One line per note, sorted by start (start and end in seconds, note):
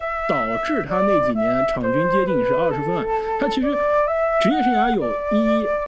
0.00 0.87 E5
0.88 1.33 D5
1.34 1.79 E5
1.82 2.26 C5
2.26 2.70 B4
2.70 3.60 A4
3.62 4.07 D5
4.07 4.50 E5
4.50 4.95 F#5
5.00 5.86 D5